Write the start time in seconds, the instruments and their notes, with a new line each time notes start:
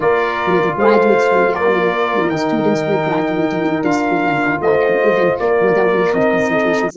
0.00 tuba A#3, trombone F4, horn A#4, trumpet D5
0.78 tuba A3, horn C5, trumpet F5
1.54 tuba A#3, horn A#4, trumpet D5
2.29 tuba D#3, trombone D#4, trumpet G5
3.06 tuba D#4
3.82 tuba D4, trombone F4, trumpet F5
4.59 tuba A3, horn C5, trumpet D#5
5.39 tuba A#3, horn A#4, trumpet D5
6.12 tuba C4, trombone D#4, trumpet D#5
6.51 horn A4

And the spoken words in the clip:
of you know the graduates we how many you know students we're graduating in this field and all that and even whether we have concentrations